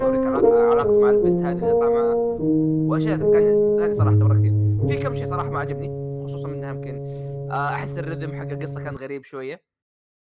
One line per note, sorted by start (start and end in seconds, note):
0.00 0.38 C4
0.42 0.82 A#3
0.82 1.21 G#3
1.21 1.61 F3
1.61 2.39 A#3
2.39 3.19 D#3
3.20 3.97 G#3
3.97 4.77 G#2
4.81 8.97 C#3